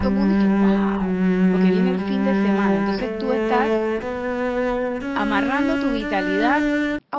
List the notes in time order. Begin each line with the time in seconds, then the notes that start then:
0.00 G3
0.99 F#3
1.98 G3
3.01 A3
4.01 B3
5.00 C#4
6.00 D4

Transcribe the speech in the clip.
todo el mundo y dices, wow, porque viene el fin de semana. Entonces tú estás amarrando tu vitalidad a